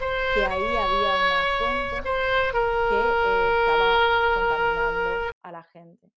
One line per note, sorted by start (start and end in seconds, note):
0.00 0.49 C5
0.49 2.02 C#5
2.04 2.53 C5
2.53 5.32 A#4